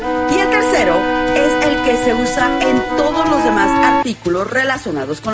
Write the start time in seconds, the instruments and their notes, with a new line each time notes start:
0.00 bassoon B3, clarinet D#4, oboe B4, flute F#5
2.36 bassoon C#4, clarinet E4
2.60 bassoon D#4, clarinet F#4
2.85 bassoon B3, clarinet D#4
3.08 clarinet E4, bassoon E4, flute G#5
3.35 bassoon D#4
3.56 bassoon C#4, oboe C#5, flute A5